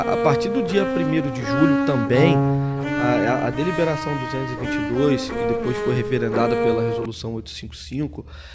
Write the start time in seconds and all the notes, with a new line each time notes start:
0.00 A#3
0.71 C4
1.42 C#4
2.14 C#3
2.83 D4
3.53 D#4
4.64 D4
4.93 C4
5.31 A#3
5.63 G#3
6.37 A#3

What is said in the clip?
A partir do dia 1 de julho também, a, a, deliberação 222, que depois foi referendada pela resolução 855,